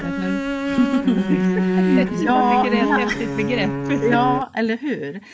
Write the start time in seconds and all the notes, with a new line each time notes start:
0.00 C#4
1.03 F#3
2.07 G#3
3.13 C#3